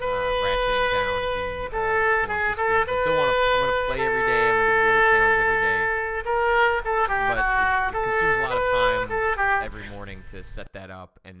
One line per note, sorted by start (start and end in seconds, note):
0.00 1.70 B4
1.72 2.28 A4
2.28 2.56 G#4
2.57 2.85 A4
2.87 3.97 B4
3.97 6.23 A4
6.25 6.81 A#4
6.84 7.08 A4
7.08 7.35 G4
7.35 7.92 F#4
7.93 8.49 A4
8.49 9.06 B4
9.09 9.36 A4
9.36 9.65 G4